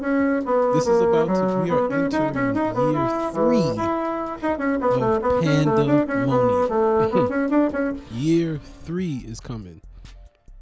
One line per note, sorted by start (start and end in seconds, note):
0.00 0.42 C#4
0.45 0.84 B3
0.84 1.26 A#3
1.27 1.67 F#3
1.67 1.88 B3
1.89 2.09 C#4
2.11 2.32 D#4
2.34 2.54 C#4
2.54 2.73 D#4
2.73 2.92 B3
2.92 3.32 E4
3.32 3.74 E3
3.76 4.38 E4
4.42 4.58 D#4
4.58 4.78 C#4
4.80 4.99 B3
4.99 5.20 A3
5.21 5.42 B3
5.44 5.64 C#4
5.64 5.85 A3
5.85 6.06 D4
6.07 6.28 C#4
6.28 6.68 B3
6.68 7.10 A3
7.10 7.28 B3
7.28 7.49 C#4
7.49 7.70 D4
7.73 7.93 C#4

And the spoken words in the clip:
this is about to we are entering year three of pandemonium. Year three is coming.